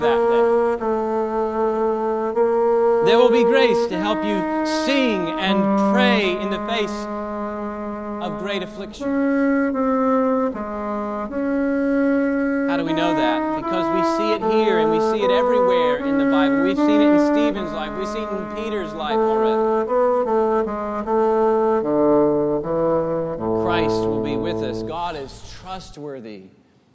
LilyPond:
\new Staff \with { instrumentName = "bassoon" } { \time 4/4 \tempo 4 = 77 ais4 a2 ais4~ | ais4 dis'2 g4 | gis2.~ gis8 cis'8~ | cis'8 c'4 gis4 cis'4.~ |
cis'8 dis'4 e'4 a4 b8~ | b8 cis'4 d'4 gis4.~ | gis8 a4 b8 a8 gis8 a4 | d4 e4 a,2 | }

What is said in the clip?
that day. There will be grace to help you sing and pray in the face of great affliction. How do we know that? Because we see it here and we see it everywhere in the Bible. We've seen it in Stephen's life, we've seen it in Peter's life already. Christ will be with us. God is trustworthy